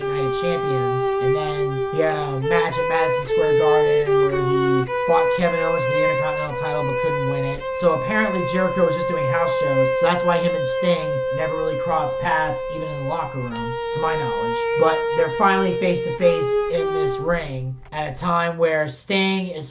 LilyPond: \new Staff \with { instrumentName = "violin" } { \time 4/4 \tempo 4 = 111 g'1~ | g'8 a'8 b'4 a'4. g'8 | fis'4 b'4 c''2 | b'2 c''2~ |
c''1~ | c''1~ | c''4 ais'2.~ | ais'2 gis'4 g'4 | }